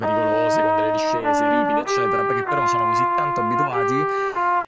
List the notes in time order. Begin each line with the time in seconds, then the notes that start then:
0.02 D#4
1.23 D4
1.85 G4
2.47 F4
3.71 G4
4.34 F4